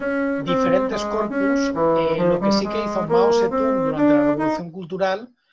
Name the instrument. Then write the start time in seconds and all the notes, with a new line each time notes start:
bassoon
0.00 C#4
0.46 C4
0.90 G#3
1.29 C#4
1.74 E3
2.17 F3
2.40 G3
2.63 G#3
3.08 A#3
3.50 C4
3.96 D4
4.37 D#4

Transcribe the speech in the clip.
diferentes corpus, eh, lo que sí que hizo Mao Zedong durante la Revolución Cultural